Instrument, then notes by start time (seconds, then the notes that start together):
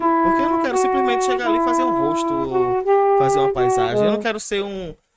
saxophone
0.00 E4
0.69 F#4
1.41 E4
2.49 F#4
2.83 G4
3.53 F#4
3.88 G#3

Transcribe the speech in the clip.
Porque eu não quero simplesmente chegar ali e fazer um rosto ou fazer uma paisagem. Eu não quero ser um,